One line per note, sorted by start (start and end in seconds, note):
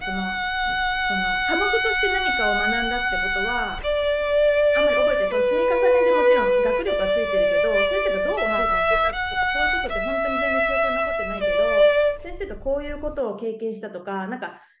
0.00 3.80 F#5
3.83 5.31 D5
5.31 6.83 B4
6.86 8.36 D5
8.36 9.12 E5
9.12 9.88 F#5
9.89 11.40 E5
11.40 12.16 D5